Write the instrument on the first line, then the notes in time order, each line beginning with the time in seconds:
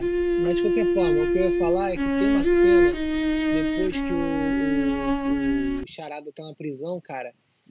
viola
0.00 F4
1.96 C#4
2.44 F4
2.93 D#4
3.91 C#4